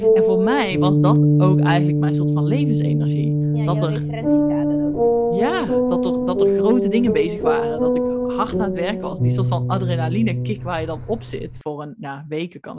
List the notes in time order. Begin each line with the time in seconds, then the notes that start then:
0.00 A3
0.70 D3
4.23 D4
4.95 A#3
5.68 B3
6.34 G3
7.05 G#3
7.43 A#3
7.77 B3
8.52 F#3
9.19 B2